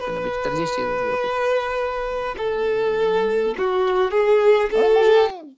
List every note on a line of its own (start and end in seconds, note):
0.00 2.35 B4
2.37 3.55 A4
3.57 4.10 F#4
4.10 4.69 G#4
4.71 5.29 A4